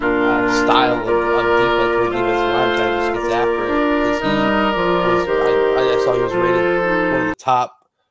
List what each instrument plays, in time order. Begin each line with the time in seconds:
0.00 bassoon A#2, clarinet D4, oboe F4, flute A#4
1.04 bassoon A#3, clarinet F4, oboe A#4, flute D5
2.10 bassoon A3, oboe C5, flute F5
3.12 oboe A#4, flute D5
3.20 bassoon A#3
3.67 bassoon D4
4.18 bassoon G3, clarinet D#4, flute D#5
4.72 bassoon F3, clarinet F4, flute D5
5.26 bassoon D#3, clarinet G4, flute C5
6.29 bassoon F3, clarinet F4, oboe A4
6.83 clarinet D#4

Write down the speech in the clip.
uh, style of, of defense, where the defensive line kind of just gets after it. Because he was, I I saw he was rated one of the top